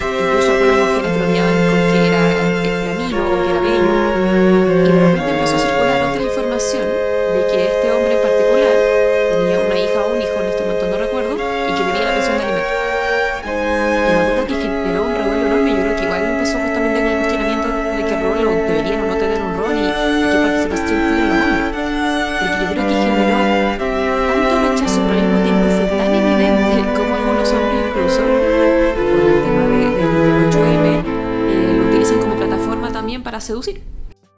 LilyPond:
<<
  \new Staff \with { instrumentName = "violin" } { \time 4/4 \tempo 4 = 58 e''4 f''2 cis''4~ | cis''4 f''4 dis''2~ | dis''2. f''4 | g''4 gis''4 e''2~ |
e''2. fis''4 | g''4 fis''4 f''4 e''4 | d''2. c''4 | b'2 a'2 | }
  \new Staff \with { instrumentName = "violin" } { \time 4/4 c''2. ais'4~ | ais'8 c''8 cis''4 c''2~ | c''2. cis''4~ | cis''4 c''4 gis'2 |
a'1~ | a'2 b'4 g'4 | a'4 g'4 b'4. a'8~ | a'4 gis'4 e'2 | }
  \new Staff \with { instrumentName = "viola" } { \time 4/4 g'4 a'2 f'4 | fis'4 gis'2.~ | gis'1 | ais'4 dis'4 cis'2~ |
cis'2. d'4 | e'4 d'2 c'4~ | c'4 b2 c'8 e'8 | f'8 b8 e'8 d'8 c'2 | }
  \new Staff \with { instrumentName = "cello" } { \time 4/4 c'4 f2 ais8 gis8 | fis8 f8 dis8 cis8 gis2~ | gis2. cis'8 c'8 | ais4 gis4 cis'2 |
a2. d'4 | cis'4 d'4 g4 c'4 | fis4 g4 gis4 a4 | d4 e4 a,2 | }
>>